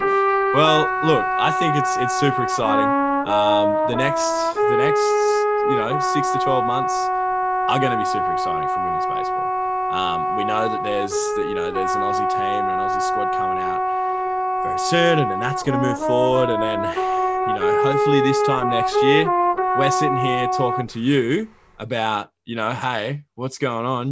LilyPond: \new Staff \with { instrumentName = "trombone" } { \time 4/4 \tempo 4 = 92 g'4 fis'2. | cis'4 dis'4 e'4 gis'4~ | gis'4 fis'2.~ | fis'1~ |
fis'4 gis'4 fis'2~ | fis'1 | cis'8 dis'8 e'4 fis'4 gis'4~ | gis'8 fis'8 gis'8 f'8 fis'2 | }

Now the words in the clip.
Yeah. Well, look, I think it's it's super exciting. Um, the next the next you know six to twelve months are going to be super exciting for women's baseball. Um, we know that there's that you know there's an Aussie team and an Aussie squad coming out very soon, and then that's going to move forward, and then you know hopefully this time next year we're sitting here talking to you about you know hey what's going on?